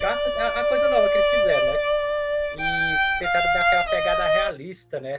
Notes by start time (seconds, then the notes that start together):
0.00 D5
2.58 G5
3.23 F5
3.86 D#5